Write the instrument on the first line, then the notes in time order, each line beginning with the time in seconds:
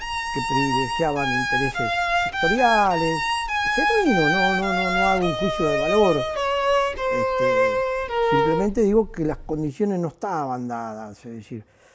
violin
0.00 A#5
1.15 G#5
1.74 F5
2.32 G5
2.57 G#5
2.90 A#5
3.48 G#5
4.05 G5
4.62 F5
5.21 D#5
6.35 C#5
6.97 C5
8.08 A#4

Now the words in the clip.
que privilegiaban intereses sectoriales, genuino, no, no, no, no hago un juicio de valor. Este, simplemente digo que las condiciones no estaban dadas, es decir,